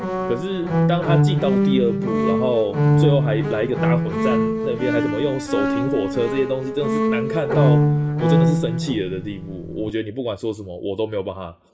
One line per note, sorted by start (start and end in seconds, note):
0.00 0.68 F#3
0.69 1.03 E3
1.05 1.39 D3
1.39 2.06 G3
2.06 2.74 A3
2.74 3.42 D3
3.42 3.76 G#3
3.77 4.11 E3
4.11 4.78 A3
4.78 5.45 D4
5.45 6.14 C#4
6.14 6.82 G#3
6.82 7.50 A3
7.53 8.19 D3
8.19 8.87 E3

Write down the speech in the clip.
可是当他进到第二部，然后最后还来一个大混战，那边还怎么用手停火车这些东西，真的是难看到我真的是生气了的地步。我觉得你不管说什么，我都没有办法，